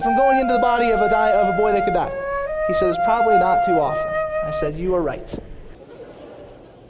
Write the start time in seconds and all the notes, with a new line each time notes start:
0.00 G5
0.40 F5
2.01 C#5
2.46 D#5
2.91 F5
3.82 D#5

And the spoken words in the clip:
from going into the body of a, die, of a boy that could die? He says, Probably not too often. I said, You are right.